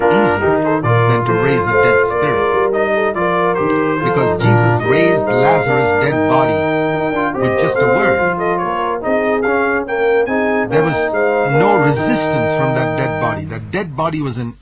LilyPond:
<<
  \new Staff \with { instrumentName = "trumpet" } { \time 4/4 \tempo 4 = 143 ais'4. c''8 d''4 c''4 | f''4 d''4. dis''4 d''8~ | d''8 c''2 ais'4 dis''8~ | dis''8 f''2 g''4.~ |
g''4. dis''4 f''4. | dis''8 cis''4 dis''4 f''4 g''8~ | g''8 gis''4 g''4 f''4.~ | f''8 g''2.~ g''8 | }
  \new Staff \with { instrumentName = "horn" } { \time 4/4 f'4 g'8 a'8 ais'4 a'4 | c''4 ais'2 a'8 ais'8~ | ais'4. a'4 f'4 ais'8~ | ais'8 c''4 ais'2~ ais'8~ |
ais'4. c''2~ c''8 | a'8 ais'4 gis'2 ais'8~ | ais'8 gis'4 ais'4 c''4 ais'8~ | ais'1 | }
  \new Staff \with { instrumentName = "trombone" } { \time 4/4 d'4 dis'4 f'2~ | f'2~ f'8 dis'4 f'8~ | f'8 g'4 f'8 dis'8 d'4 dis'8~ | dis'4. d'4 dis'4.~ |
dis'4 f'8 g'4 c'4 f'8~ | f'4. dis'4 cis'4 ais8~ | ais8 dis'4 cis'8 dis'4. d'8~ | d'8 dis'2.~ dis'8 | }
  \new Staff \with { instrumentName = "tuba" } { \time 4/4 ais4 dis4 ais,4 f4 | a4 ais8 gis8 g4. f8~ | f8 dis4 f4 ais,4 g8~ | g8 gis4 ais4 dis4.~ |
dis8 dis'8 d'8 c'8 ais8 a8 g8 f8~ | f8 ais4 c'4 cis'4.~ | cis'8 c'4 ais4 gis4 ais8~ | ais8 dis2.~ dis8 | }
>>